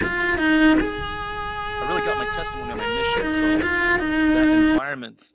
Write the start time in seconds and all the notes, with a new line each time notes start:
0.02 F4
0.37 D#4
0.80 G#4
2.79 A#4
3.20 D#4
3.62 F4
3.99 D#4